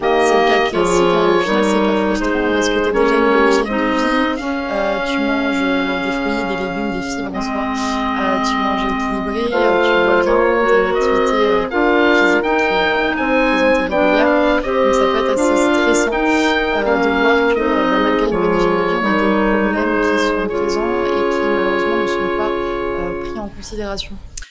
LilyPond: <<
  \new Staff \with { instrumentName = "oboe" } { \time 4/4 \tempo 4 = 82 dis''4 cis''2 c''4 | cis''4 dis''4 f''2~ | f''2 dis''2~ | dis''4 f''4 cis''4 dis''4 |
f''4 g''4 gis''4 g''8 f''8 | dis''4 f''4 g''4 f''4 | dis''4 cis''2 c''4 | cis''1 | }
  \new Staff \with { instrumentName = "horn" } { \time 4/4 g'4 gis'4 ais'4 gis'4~ | gis'8 g'8 gis'2.~ | gis'1~ | gis'4 c''4. ais'4 gis'8 |
ais'2 c''4 d''4 | c''4. ais'2~ ais'8~ | ais'8 gis'4. ais'4 gis'4~ | gis'1 | }
  \new Staff \with { instrumentName = "clarinet" } { \time 4/4 ais4 f'4 dis'2 | cis'4 dis'4 cis'2~ | cis'2 c'2~ | c'4 f'4. fis'4 gis'8 |
f'4 dis'2 d'4 | g'4 f'4 dis'4 cis'4 | dis'4 f'4 dis'2 | f'1 | }
  \new Staff \with { instrumentName = "bassoon" } { \time 4/4 dis4 f4 g4 gis4 | ais4 c'4 cis'2 | cis2 gis2~ | gis4 a4 ais4 c'4 |
d'4 dis'4 c'4 b4 | c'4 d'4 dis'4 ais4 | c'4 f4 g4 gis4 | cis1 | }
>>